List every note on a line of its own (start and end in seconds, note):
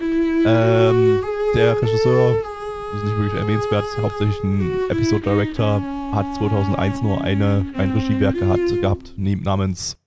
0.00 0.61 E4
0.61 1.22 F#4
1.22 1.82 G#4
1.82 2.43 A4
2.43 4.59 G#4
4.59 4.90 F#4
4.91 5.22 E4
5.22 5.53 D#4
5.56 7.73 C#4
7.73 8.34 C4
8.34 8.96 F4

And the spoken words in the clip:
Ähm, der Regisseur ist nicht wirklich erwähnenswert, ist hauptsächlich ein Episode-Director. Hat 2001 nur eine, ein Regiewerk gehabt, gehabt namens